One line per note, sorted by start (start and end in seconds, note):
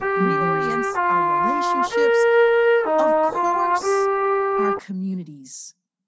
0.00 0.94 G4
0.94 1.90 F4
1.90 2.85 A#4
2.85 3.32 D#4
3.33 3.81 F4
3.81 4.77 G4